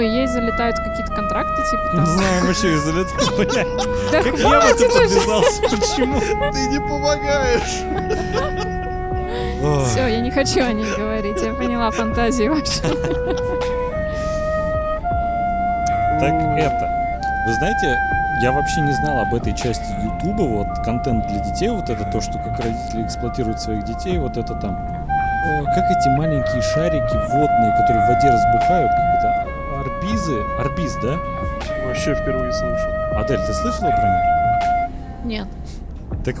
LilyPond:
\new Staff \with { instrumentName = "flute" } { \time 4/4 \tempo 4 = 55 e''4 dis''4 cis''4 b'4 | ais'4 gis'2 fis'4~ | fis'4.~ fis'16 cis''2 b'16~ | b'8. dis''4 f''2 g''16~ |
g''4.~ g''16 f''2~ f''16~ | f''2. g''8 f''8 | dis''4 f''2 cis''4~ | cis''4 dis''2 f''4 | }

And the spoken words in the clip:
и ей залетают какие-то контракты, типа Не там... знаю, мы что, из блядь. Да Как я в это подвязался? Почему? Ты не помогаешь. Все, я не хочу о ней говорить, я поняла фантазии ваши. Так это. Вы знаете, я вообще не знал об этой части Ютуба, вот контент для детей, вот это то, что как родители эксплуатируют своих детей, вот это там. О, Как эти маленькие шарики водные, которые в воде разбухают, как это, арбизы, арбиз, да? Вообще впервые слышу. Адель, ты слышала про них? Нет. Так